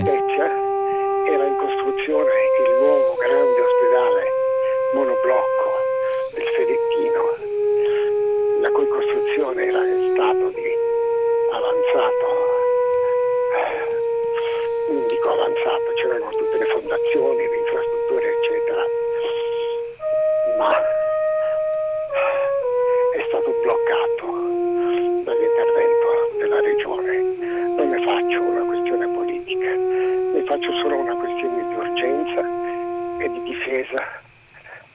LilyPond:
\new Staff \with { instrumentName = "horn" } { \time 4/4 \tempo 4 = 57 g'2 c''4 b'4 | c''2 ais'4 gis'4~ | gis'4 fis'4 ais'4 b'4~ | b'4 ais'2~ ais'8 a'8 |
ais'2. dis''4~ | dis''4 cis''8 b'8 ais'4 f'4 | ais'4 gis'8 fis'8 f'2 | fis'4 f'2. | }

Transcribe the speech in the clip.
Spezia era in costruzione il nuovo grande ospedale monoblocco del Fedettino, la cui costruzione era in stato di avanzato, non dico avanzato, c'erano tutte le fondazioni, le infrastrutture, eccetera, ma è stato bloccato dall'intervento della regione. Non ne faccio una questione politica, ne faccio solo una questione di urgenza e di difesa